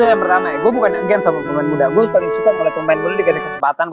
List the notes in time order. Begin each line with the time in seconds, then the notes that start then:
0.00 A3 C#4 E4 A4
0.71 G#3 B3 B4
1.08 F#4
1.42 E3 E4 G#4
2.16 A3 A4 C#5
2.88 G#3 F#4 D5
3.27 F#3